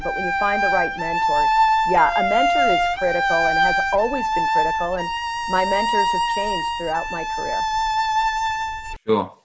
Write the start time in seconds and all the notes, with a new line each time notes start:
0.00 G5
0.98 A5
1.97 F5
2.96 G5
3.98 A5
4.97 A#5
6.94 A5